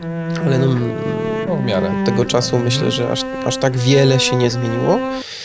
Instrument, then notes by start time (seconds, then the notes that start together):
cello
0.00 E3
0.78 A3
1.48 G3
2.24 C4
3.75 B3
4.51 C4